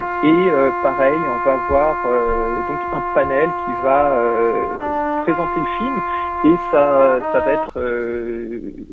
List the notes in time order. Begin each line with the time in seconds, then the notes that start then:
0.00 F4
4.80 D4
5.27 F4
7.20 D#4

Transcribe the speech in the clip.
Et pareil, on va avoir donc un panel qui va présenter le film et ça, ça va être euh,